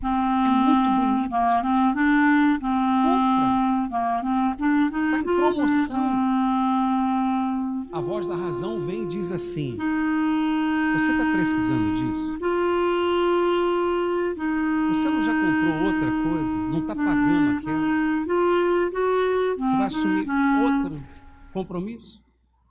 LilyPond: \new Staff \with { instrumentName = "clarinet" } { \time 4/4 \tempo 4 = 92 c'2 ais8 c'8 d'4 | c'2 ais8 c'8 d'8 dis'8 | f'8 d'8 c'2. | f'2. dis'4~ |
dis'2. f'4~ | f'2 dis'2~ | dis'2 d'4 dis'4 | f'4 fis'4 c'8 dis'8 cis'4 | }